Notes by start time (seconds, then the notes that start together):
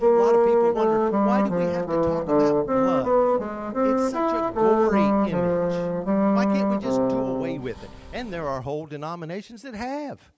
0.00 A#3
0.74 A3
1.10 G3
1.48 F3
1.85 E3
2.25 D3
2.67 C4
3.03 B3
3.38 G#3
3.73 C4
4.13 E4
4.54 A3
4.90 G3
5.31 F3
6.04 G3
6.81 C3